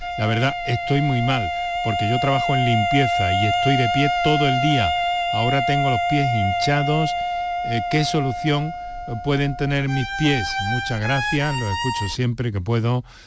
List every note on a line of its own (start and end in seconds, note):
0.00 9.86 F5
9.86 11.00 G5
11.02 11.39 G#5
11.39 12.15 A#5